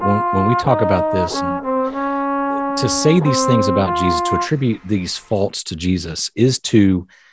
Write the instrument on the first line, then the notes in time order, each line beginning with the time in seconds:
trombone
0.00 F4
0.65 D#4
1.32 C#4
1.62 C4
1.91 C#4
3.24 C4
3.85 F4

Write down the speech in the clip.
When when we talk about this and to say these things about jesus to attribute these faults to jesus is to